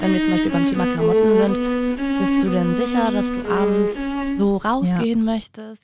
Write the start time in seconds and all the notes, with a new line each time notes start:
0.00 D#4
0.49 C#4
0.74 B3
0.99 A3
1.46 B3
1.97 C#4
2.46 B3
3.44 G#3
3.95 C#4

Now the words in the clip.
Wenn wir zum Beispiel beim Thema Klamotten sind, bist du denn sicher, dass du abends so rausgehen möchtest?